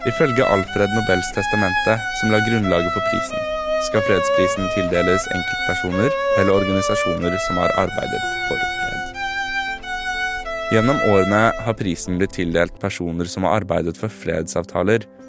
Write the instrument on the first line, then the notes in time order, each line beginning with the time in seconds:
violin
0.00 E5
0.67 F#5
1.34 G#5
1.96 F#5
2.63 E5
3.29 D#5
3.93 C#5
4.56 D#5
4.94 E5
5.23 F#5
5.91 C#5
6.52 D5
7.22 E5
7.86 F#5
9.13 G5
9.82 F#5
10.44 E5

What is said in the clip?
Ifølge Alfred Nobels testamente, som la grunnlaget for prisen, skal fredsprisen tildeles enkeltpersoner eller organisasjoner som har arbeidet for fred. Gjennom årene har prisen blitt tildelt personer som har arbeidet for fredsavtaler,